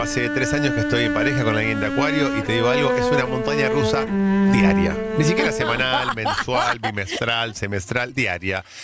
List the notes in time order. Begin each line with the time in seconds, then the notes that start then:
0.00 D4
1.63 C#4
2.45 B3
3.25 A3
4.08 G3
4.91 A3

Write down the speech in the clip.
Hace tres años que estoy en pareja con alguien de Acuario y te digo algo, es una montaña rusa diaria. Ni siquiera semanal, mensual, bimestral, semestral, diaria.